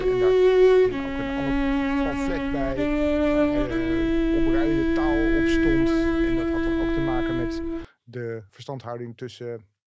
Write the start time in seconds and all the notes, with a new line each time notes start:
0.00 F#4
0.91 C#4
2.76 D4
3.70 E4